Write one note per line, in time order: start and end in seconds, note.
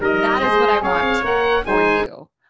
0.00 0.42 G3
0.00 0.39 D#4
0.00 0.41 A#4
0.00 0.83 D#5
0.39 0.82 G#3
0.39 1.21 G#4
0.39 0.82 C5
0.82 1.01 C#4
0.82 1.65 C#5
0.82 1.25 F5
1.01 1.21 C4
1.21 1.64 A#3
1.21 1.63 A#4
1.21 1.65 F#5
1.65 2.06 G#3
1.65 2.06 D#4
1.65 2.06 C5
1.65 2.06 G#5